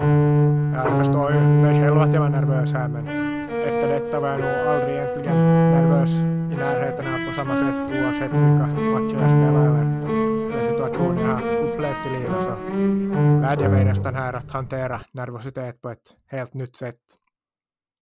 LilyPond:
\new Staff \with { instrumentName = "double bass" } { \time 4/4 \tempo 4 = 137 d2 cis4 d4~ | d2. d'4 | ais2 b2 | e2. b4 |
e'4 cis'4 d'4 d4 | a4 d2 a4 | ais4 f8 a8 ais4 dis'4 | fis4 g4 d4 g,4 | }